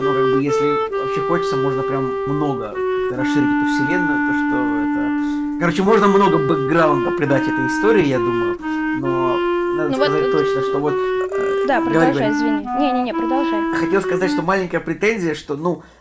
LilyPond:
\new Staff \with { instrumentName = "clarinet" } { \time 4/4 \tempo 4 = 133 g'4 a'4 g'2~ | g'2 fis'4 d'4~ | d'1~ | d'4 g'2 f'4 |
dis'2 f'4 dis'4 | f'2 g'2 | fis'4 g'4 e'4 d'4 | b4 e'2 fis'8 d'8 | }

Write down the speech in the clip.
но как бы если вообще хочется, можно прям много как-то расширить эту вселенную, то что это... Короче, можно много бэкграунда придать этой истории, я думаю, но надо Ну вот сказать это- точно, что вот... э, Да, продолжай, говори. извини. Не-не-не, продолжай. Хотел сказать, что маленькая претензия, что, ну,